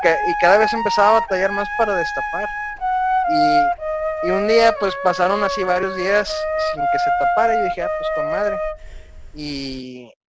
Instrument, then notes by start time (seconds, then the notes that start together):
flute
0.00 G#5
0.75 A#5
1.27 G#5
2.78 F#5
3.23 F5
3.78 D#5
4.75 C#5
6.25 D#5
6.76 F5
7.78 D#5